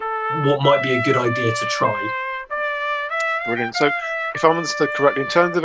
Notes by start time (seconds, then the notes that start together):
0.00 A4
0.63 E5
1.24 D5
1.84 C5
2.50 D5
3.10 E5
3.40 F5
3.55 G5
3.74 F5
4.01 E5
4.34 D5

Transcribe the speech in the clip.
what might be a good idea to try. Brilliant. So if I'm understood correctly, in terms of